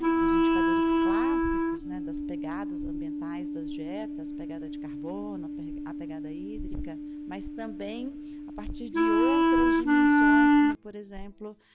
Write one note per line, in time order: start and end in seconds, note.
0.00 1.77 E4
1.77 8.93 D4
8.93 9.82 E4
9.84 10.73 D4